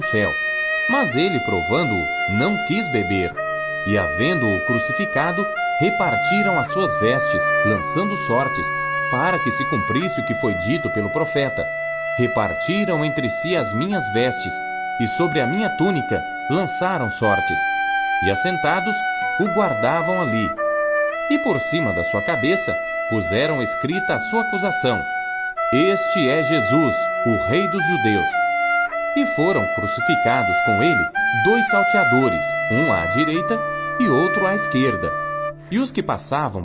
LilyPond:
\new Staff \with { instrumentName = "trumpet" } { \time 4/4 \tempo 4 = 54 dis''4 f''2 dis''4~ | dis''4 f''4 d''4 cis''4~ | cis''4 e''2.~ | e''8 fis''2. g''8~ |
g''8 fis''4 e''4 d''8 e''4~ | e''4. fis''4. e''4~ | e''4 g''8 f''8 e''4 f''4 | g''8 f''8 e''4 d''2 | }